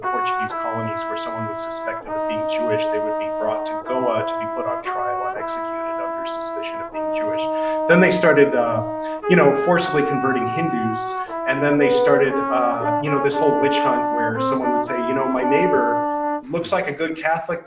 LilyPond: \new Staff \with { instrumentName = "trombone" } { \time 4/4 \tempo 4 = 117 fis'4 e'2. | dis'2.~ dis'8 e'8~ | e'4. fis'4 e'4.~ | e'4. dis'2~ dis'8~ |
dis'2 gis'4 fis'4~ | fis'2 e'4 b4 | cis'4 d'8 cis'8 d'2 | c'8 d'8 e'4 d'2 | }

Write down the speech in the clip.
Portuguese colonies where someone was suspected of being Jewish, they would be brought to Goa to be put on trial and executed under suspicion of being Jewish. Then they started, uh, you know, forcibly converting Hindus. And then they started, uh, you know, this whole witch hunt where someone would say, you know, my neighbor looks like a good Catholic,